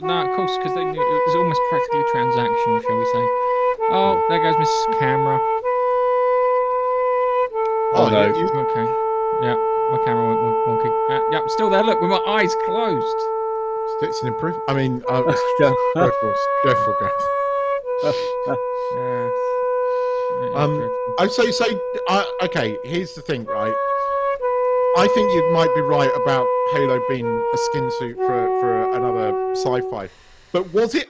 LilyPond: \new Staff \with { instrumentName = "saxophone" } { \time 4/4 \tempo 4 = 64 fis'4 b'4 ais'4 b'4 | a'2 b'2 | a'1~ | a'1 |
b'4 cis''2 b'4~ | b'1~ | b'4 cis''4 b'2~ | b'4 ais'4 fis'2 | }